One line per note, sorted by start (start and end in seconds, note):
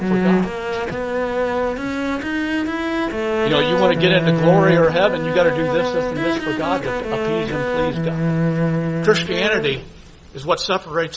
0.00 0.43 F#3
0.43 0.87 A#3
0.89 1.76 B3
1.76 2.21 C#4
2.22 2.66 D#4
2.66 3.10 E4
3.11 3.51 A3
3.51 3.95 B3
3.95 4.83 E3
4.85 6.16 B3
6.16 6.38 E4
6.39 6.60 D#4
6.60 6.82 C#4
6.85 7.03 B3
7.03 7.47 A3
7.51 7.93 B3
7.93 9.25 E3
9.27 9.71 A3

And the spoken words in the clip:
for God. you know, you want to get into glory or heaven, you've got to do this, this, and this for God to appease and please God. Christianity is what separates